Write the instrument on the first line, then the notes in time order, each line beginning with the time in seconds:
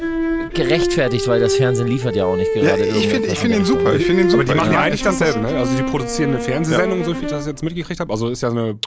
viola
0.00 E4
0.52 F4
1.02 G4
2.01 A4
3.51 G4
4.00 F4
4.46 D#4
4.72 D4
4.98 C4
5.22 A#3
5.47 C4
5.95 A#3
6.74 A3
6.98 A#3
7.12 C4
7.21 D4